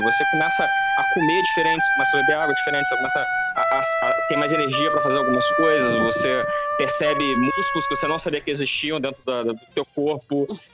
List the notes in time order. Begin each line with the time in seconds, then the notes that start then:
0.00 G5
1.18 A5
1.77 G5
2.39 F#5
3.55 E5
4.71 D5
7.04 C#5